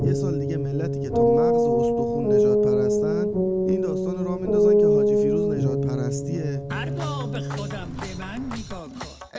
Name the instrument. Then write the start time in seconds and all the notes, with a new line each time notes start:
tuba
0.00 C#3
1.12 A#3
2.22 G#3
3.33 F#3
4.46 G#3
5.56 C#3